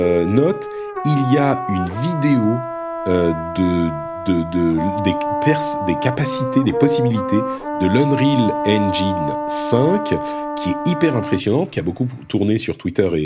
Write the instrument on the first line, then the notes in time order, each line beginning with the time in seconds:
trombone
0.00 G#4
0.95 F#4
1.92 E4
4.75 D4
6.19 C4
6.68 A#3
7.12 C4
7.62 D4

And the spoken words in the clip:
note, il y a une vidéo de de, des, capacités, des possibilités de l'Unreal Engine 5, qui est hyper impressionnante, qui a beaucoup tourné sur Twitter